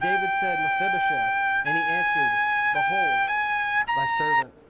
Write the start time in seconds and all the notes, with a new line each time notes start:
0.00 G5
1.64 G#5
2.74 G5
3.28 G#5
3.87 A#5